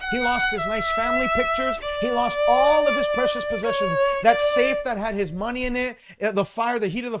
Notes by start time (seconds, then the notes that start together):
0.00 F#5
0.57 E5
1.81 D5
3.63 C#5
4.26 D5